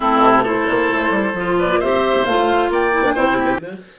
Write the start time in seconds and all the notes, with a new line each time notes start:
0.00 A3 C4 E4 A4
0.43 E4 A4 C5
0.69 A#3
0.91 A3
1.09 G3
1.33 F3 F4
1.58 B4 D5
1.79 C4 G4 C5 E5
2.25 A3 F4 F5
2.69 A#3 D5 G5
2.92 E4
3.04 D4
3.14 C4 E4 C5
3.38 G4